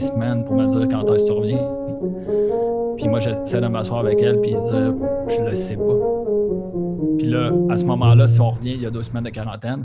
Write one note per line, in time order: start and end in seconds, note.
0.00 0.49 C#4
0.49 0.99 C4
1.00 1.50 G#3
1.50 2.00 C#4
2.00 2.25 F#3
2.26 2.49 G#3
2.49 2.99 A#3
3.01 3.50 C#4
3.50 4.00 F#3
4.01 4.51 G#3
4.52 4.72 A#3
4.72 4.97 C4
5.00 5.25 C#4
5.26 5.50 A#3
5.50 5.75 F#3
5.78 6.00 G#3
6.00 6.25 A#3
6.25 6.48 G#3
6.48 6.73 F#3
6.73 6.98 F3
6.98 7.48 D#3
7.48 7.98 F3
8.01 8.51 A#2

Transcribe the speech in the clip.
semaines pour me dire quand est-ce que tu reviens. Puis moi, j'essaie de m'asseoir avec elle puis dire je le sais pas. Puis là, à ce moment-là, si on revient, il y a deux semaines de quarantaine,